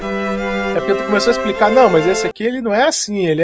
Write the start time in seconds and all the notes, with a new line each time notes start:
0.00 G3 G4 B4 E5
0.37 F5
0.76 C4 C5 E5
1.53 A3 A4 F5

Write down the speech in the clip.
É porque tu começou a explicar, não, mas esse aqui ele não é assim, ele